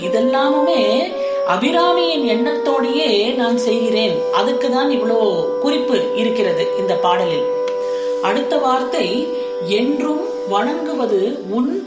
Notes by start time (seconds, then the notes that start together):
0.00 C5
1.08 C#5
1.62 B4
2.13 A#4
3.23 B4